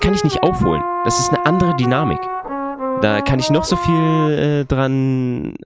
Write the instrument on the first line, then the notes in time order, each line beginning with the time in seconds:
trombone
0.00 G#4
0.31 F#4
0.61 F4
1.82 F#4
2.47 C#4
2.78 C4
3.06 C#4
3.37 D#4
3.70 F4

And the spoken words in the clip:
kann ich nicht aufholen. Das ist eine andere Dynamik. Da kann ich noch so viel äh, dran